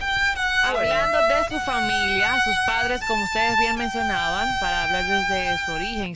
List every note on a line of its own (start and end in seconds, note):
0.00 0.36 G5
0.36 0.74 F#5
0.74 1.50 E5
1.50 3.00 F#5
3.00 3.76 A5
3.76 6.04 G5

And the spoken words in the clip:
Hablando de su familia, sus padres, como ustedes bien mencionaban, para hablar desde su origen,